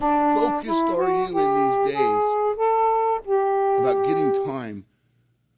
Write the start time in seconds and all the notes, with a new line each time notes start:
0.00 D4
0.65 E4
0.96 F#4
1.31 G4
1.91 G#4
2.56 A4
3.25 G4